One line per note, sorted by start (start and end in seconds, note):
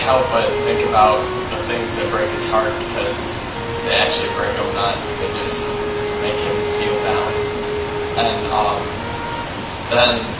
0.00 0.48 A#4
0.48 0.98 G#4
0.99 1.49 F#4
1.52 3.51 F4
3.51 5.00 A#4
5.00 8.97 G#4
8.97 9.47 A#4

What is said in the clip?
help but think about the things that break His heart because they actually break him, not they just make him feel down. And um, then